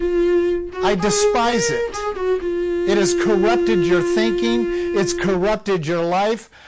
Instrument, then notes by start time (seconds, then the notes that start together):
viola
0.00 F4
0.72 F#4
0.98 G#4
1.43 A#4
1.92 G#4
2.15 F#4
2.40 F4